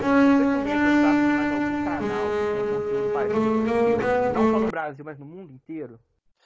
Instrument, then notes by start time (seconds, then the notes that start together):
double bass
0.00 C#4
0.65 D4
2.00 G#3
3.34 A3
3.66 A#3
4.01 B3
4.35 A3